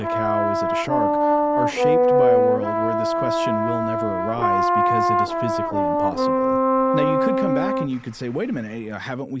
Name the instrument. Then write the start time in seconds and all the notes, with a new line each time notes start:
trombone
0.00 E4
0.87 D4
1.74 B3
2.61 E4
4.40 F4
5.28 E4
5.71 D4
6.13 C4